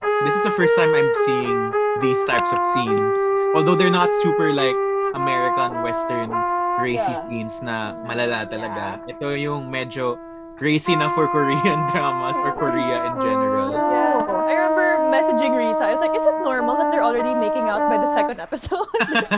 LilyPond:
\new Staff \with { instrumentName = "trombone" } { \time 4/4 \tempo 4 = 105 gis'4 ais'4 gis'8 g'8 gis'8 g'8 | f'4 g'2 gis'4 | g'4 f'4 e'4 f'4 | e'1~ |
e'2. f'4~ | f'2 e'4 c'4 | d'4 dis'2.~ | dis'4 d'4 dis'4 d'4 | }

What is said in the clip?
this is the first time I'm seeing these types of scenes although they're not super like American western racy Yeah. scenes na No, malala talaga ito yung medyo racy na for Korean dramas or Korea in general. Yeah. I remember messaging Risa. I was like, is it normal that they're already making out by the second episode?